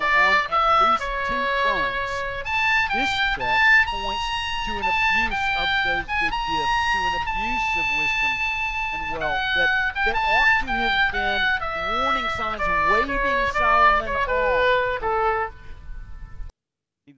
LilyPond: \new Staff \with { instrumentName = "oboe" } { \time 4/4 \tempo 4 = 124 d''4 e''4 cis''2~ | cis''4 a''4 g''4 a''4 | ais''2 a''4 g''4~ | g''8 gis''8 ais''2 a''4~ |
a''2. fis''4~ | fis''8 g''8 a''4 g''4 fis''4 | e''2 d''4 cis''4 | d''4 cis''8 b'4. a'4 | }